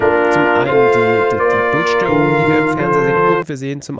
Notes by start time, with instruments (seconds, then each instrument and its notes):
0.00 tuba A#3, trombone D4, horn F4, trumpet A#4
0.65 tuba A3, trombone F4, horn C5, trumpet F5
1.37 tuba A#3, trumpet D5
1.73 horn A#4
2.05 tuba D3, trumpet F5
2.43 tuba D#3
2.77 tuba F3, horn A4, trumpet C5